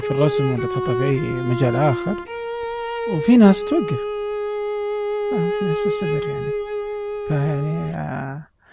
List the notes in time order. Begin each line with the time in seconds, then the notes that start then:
0.00 G#4
0.57 F#4
1.14 F4
2.26 A#4
3.39 G#4